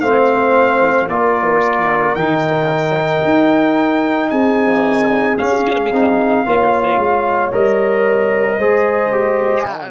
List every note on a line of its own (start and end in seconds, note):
0.00 1.08 A3
0.00 1.08 C4
0.00 1.09 C5
0.00 1.07 F5
1.08 2.15 A#3
1.08 2.16 F4
1.08 4.30 A#4
1.08 2.15 D5
2.15 3.22 D#3
2.15 5.37 D#4
2.15 4.29 G5
3.24 4.31 D#4
4.29 5.38 C4
4.29 6.44 G#4
4.29 5.36 G#5
5.37 5.91 C#4
5.37 7.52 F5
5.91 6.44 C4
5.91 6.46 D#4
6.46 6.96 A#3
6.46 7.52 F4
6.46 8.58 C#5
6.96 7.50 G#3
7.52 8.58 G3
7.52 8.59 A#4
7.52 9.67 D#5
8.58 9.65 G#3
8.58 9.12 G#4
8.58 9.65 C5
9.12 9.65 G4